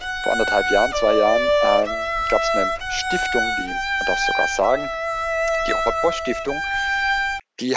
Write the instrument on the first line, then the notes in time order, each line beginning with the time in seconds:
violin
0.00 F#5
0.92 D5
1.85 E5
2.80 F#5
3.67 G5
4.63 E5
6.47 G5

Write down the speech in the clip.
vor anderthalb Jahren, zwei Jahren ähm, gab es eine Stiftung, die, man darf sogar sagen, die Robert Bosch Stiftung, die